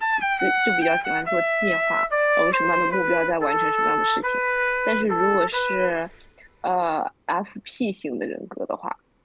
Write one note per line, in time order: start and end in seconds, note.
0.00 0.21 A5
0.21 0.39 G5
0.39 0.81 F#5
0.81 1.03 G5
1.04 1.25 F#5
1.25 2.10 E5
2.10 2.52 D5
2.52 2.91 C5
2.91 3.33 B4
3.40 4.22 A4
4.22 5.08 B4
5.09 5.52 A4
5.52 5.95 B4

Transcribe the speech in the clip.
就就比较喜欢做计划，然后什么样的目标在完成什么样的事情。但是如果是 呃 FP 型的人格的话，